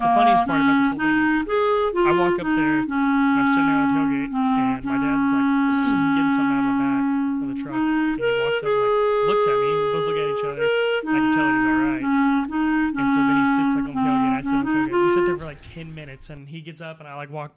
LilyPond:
\new Staff \with { instrumentName = "clarinet" } { \time 4/4 \tempo 4 = 125 ais4 cis'4 dis'4 gis'4 | f'4 dis'4 cis'2~ | cis'4 c'4 cis'2~ | cis'1 |
dis'4 ais'4 gis'2~ | gis'2 ais'4 dis'4~ | dis'4 cis'4 dis'4 cis'4~ | cis'4 c'4 cis'8 dis'8 f'4 | }